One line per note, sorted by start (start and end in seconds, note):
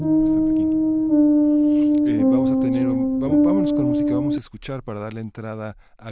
0.00 1.08 D#4
1.08 2.17 D4
2.17 3.26 C4
3.28 4.37 D4